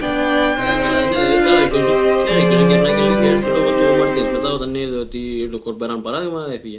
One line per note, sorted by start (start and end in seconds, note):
0.00 0.56 B3
0.00 0.57 D4
0.00 0.56 D5
0.00 1.13 G5
0.56 1.13 C4
0.56 1.14 D#4
0.56 1.41 C5
1.13 1.68 D4
1.13 1.69 F4
1.13 1.71 F5
1.42 1.71 B4
1.68 2.26 C4
1.68 2.26 G4
1.68 2.27 D#5
1.75 2.84 C5
2.27 2.87 F3
2.27 2.84 G#4
2.27 3.41 D5
2.84 3.42 G3
2.84 3.16 G4
2.84 3.41 B4
3.16 3.44 F4
3.41 4.56 C4
3.41 4.58 D#4
3.41 4.57 G4
3.41 4.55 C5